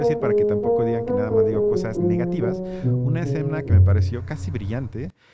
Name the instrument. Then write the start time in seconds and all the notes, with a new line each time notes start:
tuba
0.00 A#3
0.20 G#3
0.63 A#3
1.06 B3
1.29 A3
1.52 G#3
1.72 F#3
1.96 F3
2.39 F#3
2.82 B2
3.22 C#3
3.67 F#2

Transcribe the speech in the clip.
decir para que tampoco digan que nada más digo cosas negativas. Una escena que me pareció casi brillante